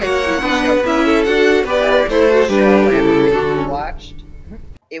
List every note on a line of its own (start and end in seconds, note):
0.00 0.42 A#3
0.00 0.22 F#4
0.00 0.41 C#5
0.00 0.84 F#5
0.26 0.41 E4
0.41 0.84 B3
0.41 0.82 D4
0.41 1.04 B4
0.85 1.26 C#4
0.85 1.26 E4
0.85 1.24 E5
1.05 1.64 A4
1.24 1.64 D4
1.24 1.66 F#4
1.24 1.65 F#5
1.64 2.05 B3
1.64 2.08 G4
1.64 2.06 B4
1.64 2.09 D5
2.08 2.48 A3
2.08 2.30 E4
2.08 2.49 A4
2.08 2.49 C5
2.30 2.47 F#4
2.47 2.89 G3
2.47 2.90 D4
2.47 3.30 G4
2.47 2.91 B4
2.90 3.34 C#3
2.90 3.31 E4
2.90 3.76 A4
3.31 3.77 D3
3.31 3.52 D4
3.31 3.73 F#4
3.54 3.75 C#4